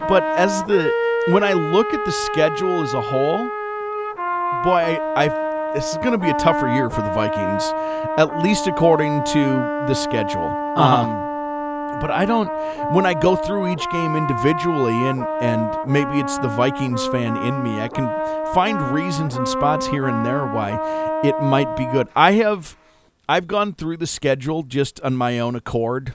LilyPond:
\new Staff \with { instrumentName = "trombone" } { \time 4/4 \tempo 4 = 87 dis'4 ais'4 gis'2~ | gis'2 f'4 dis'4~ | dis'4 d'4 dis'2 | d'1~ |
d'2 dis'8 d'8 dis'4 | f'2 dis'4 cis'4~ | cis'8 c'8 cis'4 dis'4 cis'4 | c'4 cis'4 dis'2 | }